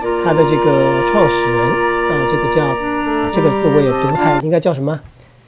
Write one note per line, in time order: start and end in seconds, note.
0.00 3.04 A#3
0.00 2.76 F4
0.00 3.84 D5
0.00 3.88 A#5
2.78 3.33 D4
3.04 3.32 A3
3.32 3.85 G3
3.32 4.14 G4
3.84 4.13 C4
3.84 4.12 D#5
3.84 4.40 A5
4.14 4.40 D4
4.14 4.40 F4
4.14 4.40 F5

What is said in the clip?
它的这个创始人啊、这个叫哎这个字我也读不太，应该叫什么？